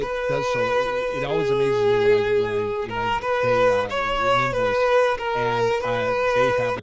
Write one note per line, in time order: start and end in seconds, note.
0.01 1.27 B4
1.27 2.88 G#4
2.89 3.21 A#4
3.21 3.86 B4
3.90 4.52 C#5
4.52 5.17 B4
5.18 5.80 A#4
5.80 6.77 B4